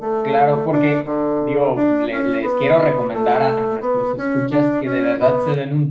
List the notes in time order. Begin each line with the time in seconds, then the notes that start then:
0.00 A3
0.70 D4
1.05 D3
1.75 D4
2.11 C#4
2.41 B3
3.13 A3
3.80 B3
4.17 C#4
4.50 D4
4.84 C#4
5.20 B3